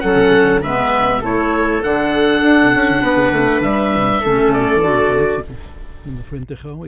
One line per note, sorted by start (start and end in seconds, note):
0.00 0.62 F#3
0.00 0.62 C#4
0.00 0.62 A4
0.00 0.60 F#5
0.62 1.22 G#3
0.62 1.22 B3
0.62 1.20 B4
0.62 1.23 E5
1.20 1.82 A3
1.20 1.81 E4
1.20 3.00 A4
1.20 1.83 C#5
1.83 2.42 D3
1.83 4.23 D4
1.83 3.62 F#5
2.42 2.72 D4
2.75 3.02 C#4
3.01 3.32 B3
3.01 4.20 B4
3.32 3.62 A3
3.62 4.23 G3
3.62 4.52 E5
4.20 4.80 A3
4.20 4.81 C#4
4.20 5.40 A4
4.53 5.43 D5
4.80 5.40 D3
4.80 5.41 F#4